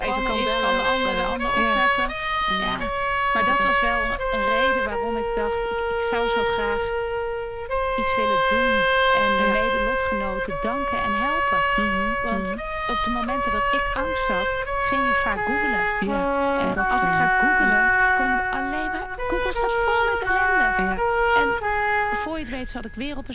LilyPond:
\new Staff \with { instrumentName = "oboe" } { \time 4/4 \tempo 4 = 86 c''2 cis''4 dis''4 | cis''2 c''4 ais'4~ | ais'2. c''4~ | c''2. cis''4~ |
cis''2 dis''4 cis''4 | c''4 cis''4 gis'4 cis'4 | fis'2.~ fis'8 b'8 | ais'4 fis'4 ais'4 gis'4 | }